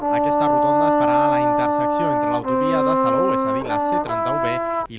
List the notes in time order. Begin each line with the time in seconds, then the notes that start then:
0.00 D4
2.43 C4
3.65 D4
4.08 E4